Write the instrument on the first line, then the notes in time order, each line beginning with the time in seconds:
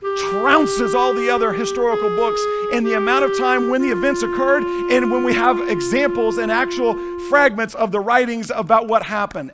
clarinet
0.02 G4
1.87 G#4
2.81 G4
3.76 F4